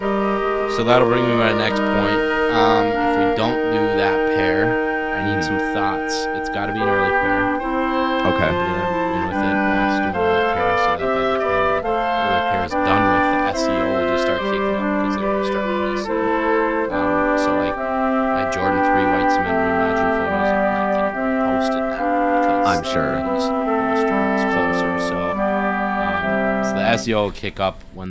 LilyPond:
<<
  \new Staff \with { instrumentName = "flute" } { \time 4/4 \tempo 4 = 71 dis''4 d''4 dis''4 f''4 | g''1~ | g''2 a''4 g''4 | f''4 e''4 f''4 g''4 |
e''4 d''2 c''4 | d''4 e''4 g''4 e''4 | d''4 e''4 f''4 e''4~ | e''4 d''2 e''4 | }
  \new Staff \with { instrumentName = "oboe" } { \time 4/4 ais'1~ | ais'1 | g'4 c''2 b'4 | c''8 d''8 e''8 d''8 c''4 d''4 |
c''2 b'4 a'4 | g'1~ | g'1 | a'2 g'2 | }
  \new Staff \with { instrumentName = "clarinet" } { \time 4/4 g'4 f'4 dis'4. d'8 | dis'1 | g'8 d'8 e'4 f'8 e'8 d'4 | a'4 g'4 a'4 d'4 |
e'8 f'8 g'8 d'8 g'8 f'8 e'4 | d'4 c'4 d'4 c'4 | b4 c'4 d'4 c'4~ | c'2 b4 g4 | }
  \new Staff \with { instrumentName = "bassoon" } { \time 4/4 g8 gis8 ais8 gis8 g8 dis8 ais4 | dis1 | b4 c'4 f4 g4 | a8 b8 c'8 b8 a4 b4 |
c'4 g2 a4 | b4 c'4 b4 a4 | g4 c'4 b4 c'8 b8 | a8 g8 f4 g4 c4 | }
>>